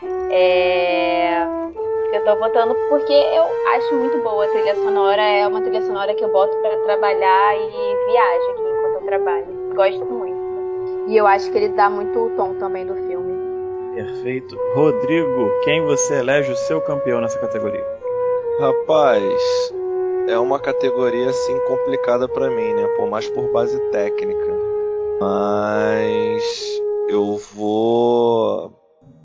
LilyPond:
\new Staff \with { instrumentName = "horn" } { \time 4/4 \tempo 4 = 70 fis'4 e'4 a'2 | ais'4 a'8 g'8 fis'4 a'4~ | a'4 b'4 a'8 g'8 fis'4~ | fis'1~ |
fis'4 b'2 cis''4~ | cis''4 b'8 ais'8 b'4 fis'4 | b'2 ais'4 gis'4~ | gis'2 ais'4 gis'4 | }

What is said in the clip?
É... Eu tô votando porque eu acho muito boa a trilha sonora, é uma trilha sonora que eu boto para trabalhar e viajo aqui enquanto eu trabalho. Gosto muito. E eu acho que ele dá muito o tom também do filme. Perfeito. Rodrigo, quem você elege o seu campeão nessa categoria? Rapaz, é uma categoria assim complicada para mim, né? Por mais por base técnica. Mas eu vou